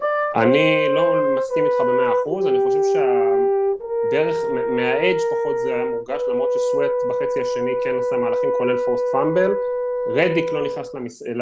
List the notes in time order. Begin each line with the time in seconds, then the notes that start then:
0.00 D5
0.39 C5
1.49 B4
2.28 G4
3.80 A#4
6.08 B4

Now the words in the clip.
אני לא מסכים איתך במאה אחוז, אני חושב שהדרך, מהאדג' פחות זה היה מורגש, למרות שסווט בחצי השני כן עשה מהלכים כולל פורסט פאמבל, רדיק לא נכנס למס...